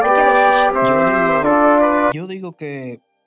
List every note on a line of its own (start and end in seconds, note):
0.00 0.72 B3
0.00 0.71 D5
0.00 0.72 G5
0.06 1.43 G4
0.72 1.42 C4
0.72 1.44 C5
0.72 1.42 E5
1.42 2.12 D4
1.42 2.12 F4
1.42 1.79 A4
1.42 2.12 D5
1.81 2.12 B4